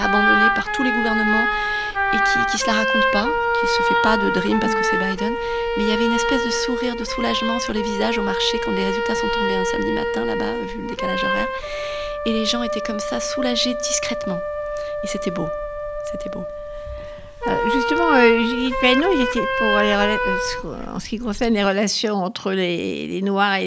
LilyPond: \new Staff \with { instrumentName = "oboe" } { \time 4/4 \tempo 4 = 93 g'4 gis'2 g'4 | c''4 ais'2 a'4 | ais'2. c''4 | ais'1~ |
ais'4 c''4 d''2~ | d''1~ | d''2. ais'4~ | ais'4 c''8 b'8 c''4 b'4 | }